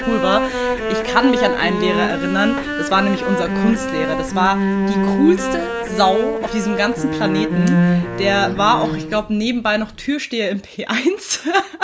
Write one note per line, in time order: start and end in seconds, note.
0.00 0.51 C4
0.51 0.78 B3
0.78 1.05 A3
1.05 1.58 B3
1.61 2.10 G#3
2.10 2.63 C#4
2.64 2.91 D4
2.95 3.19 C4
3.19 3.46 B3
3.46 3.73 G3
3.74 4.28 C4
4.30 5.37 G3
5.37 5.59 C4
5.59 5.86 A#3
5.87 6.41 A3
6.46 6.96 A#3
6.96 7.50 D#3
7.50 8.02 F3
8.02 8.55 A#2
8.57 9.11 D#3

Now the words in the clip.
cool war. Ich kann mich an einen Lehrer erinnern, das war nämlich unser Kunstlehrer. Das war die coolste Sau auf diesem ganzen Planeten. Der war auch, ich glaube, nebenbei noch Türsteher im P1,